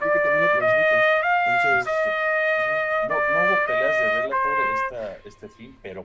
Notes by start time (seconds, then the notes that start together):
0.00 D5
0.61 D#5
1.22 F5
1.85 D#5
3.09 D5
3.66 D#5
4.31 C5